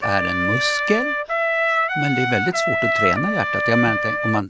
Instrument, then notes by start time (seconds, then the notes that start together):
trumpet
0.01 D5
1.28 E5
1.88 F#5
2.53 E5
3.16 D5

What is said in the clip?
är en muskel. Men det är väldigt svårt att träna hjärtat. Jag menar, om man